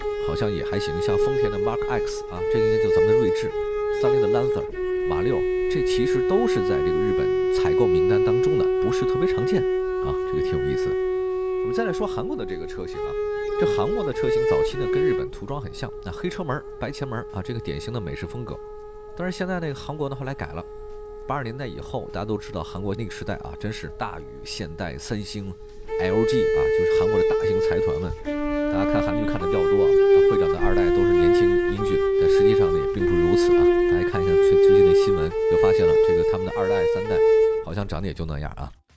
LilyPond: \new Staff \with { instrumentName = "viola" } { \time 4/4 \tempo 4 = 51 gis'2 a'4 gis'4 | fis'1~ | fis'2. gis'4 | a'8 fis'8 gis'2.~ |
gis'1~ | gis'2 a'2 | d'4 g'4 f'4 g'4 | f'4 g'4 a'4 ais'8 a'8 | }